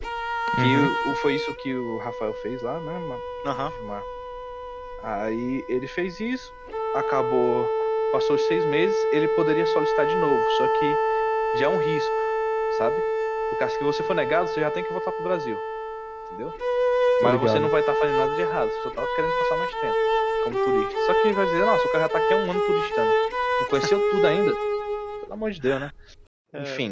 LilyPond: \new Staff \with { instrumentName = "violin" } { \time 4/4 \tempo 4 = 76 ais'2 b'2~ | b'1~ | b'8 a'2.~ a'8~ | a'1~ |
a'1~ | a'4 b'4 a'2 | b'4 a'4 g'8 a'8 b'4 | a'8 gis'8 a'8 b'8 gis'2 | }